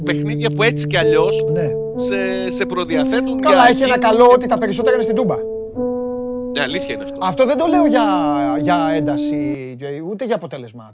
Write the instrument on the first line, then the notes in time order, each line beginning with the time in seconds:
tuba
0.00 D3
1.00 A3
1.94 B3
2.90 C4
3.84 B3
4.78 A3
5.75 B3
6.70 C#4
7.66 D4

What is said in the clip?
Παιχνίδια που έτσι κι αλλιώς ναι. σε, σε προδιαθέτουν Καλά, για έχει ένα αρχή- καλό ότι τα περισσότερα είναι στην Τούμπα. Ναι, αλήθεια είναι αυτό. Αυτό δεν το λέω για, για ένταση, ούτε για αποτέλεσμα.